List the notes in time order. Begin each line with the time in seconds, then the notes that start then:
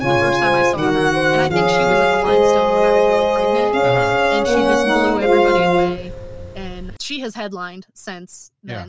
0.00 C#3 F4 C#5 G#5
0.41 C5
0.74 D#3 F#4 A#4 F#5
1.12 C5
1.49 F3 G#4 C#5 F5
1.87 F#3
2.25 G#3 C5 D#5
3.72 C#4 C#5 F5
4.44 A#3 C#4 F#5
4.85 D#4
5.19 G#3 F4 C5 F5
5.55 F3